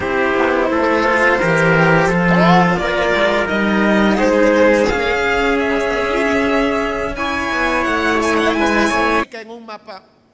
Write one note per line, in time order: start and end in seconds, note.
0.00 0.33 C4
0.00 1.04 E4
0.00 0.70 G4
0.00 2.77 C5
0.36 0.70 B3
0.70 1.39 A3
0.70 1.39 A4
1.04 1.39 F4
1.39 2.06 E3
1.39 2.11 G4
1.39 2.07 A#4
2.06 2.76 F3
2.06 3.46 F4
2.06 2.77 A4
2.77 3.14 A#3
2.77 4.16 A#4
2.77 3.47 D5
3.14 3.49 G#3
3.46 4.19 G3
3.46 4.85 D#4
3.46 4.17 D#5
4.16 4.87 G#3
4.16 7.13 G#4
4.16 4.87 C5
4.87 7.49 C#4
4.87 7.16 C#4
4.87 5.57 F5
5.59 7.15 E5
7.15 9.24 E4
7.15 8.57 C#5
7.15 7.84 G#5
7.51 7.86 B3
7.84 8.55 A3
7.84 8.19 F#5
8.22 8.36 G#5
8.36 8.53 F#5
8.53 8.90 G#3
8.53 9.23 G#5
8.59 8.89 B4
8.89 9.24 A3
8.89 9.23 C#5